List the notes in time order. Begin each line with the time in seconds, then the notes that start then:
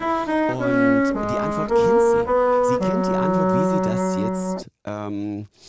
0.00 E4
0.27 D#4
0.59 C#4
1.14 G#3
1.68 A#3
2.25 B3
2.79 F#3